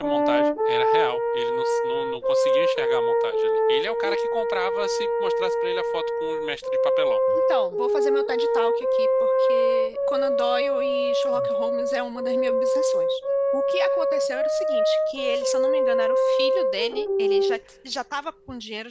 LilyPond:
\new Staff \with { instrumentName = "horn" } { \time 4/4 \tempo 4 = 109 d'4 a'4 ais'2 | c''4 ais'4 a'4 ais'4~ | ais'1 | c''2 gis'4 ais'4 |
c''2 cis''2~ | cis''2 c''2 | cis''2 dis''4. cis''8 | c''2~ c''8 ais'16 gis'16 g'4 | }